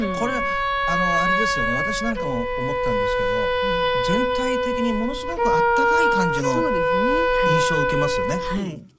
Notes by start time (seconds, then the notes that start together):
0.00 C#5
2.15 B4
5.37 A#4
6.41 B4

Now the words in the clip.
これ、あの、あれですよね。私なんかも思ったんですけど、うん、全体的にものすごくあったかい感じの。印象を受けますよね。はい。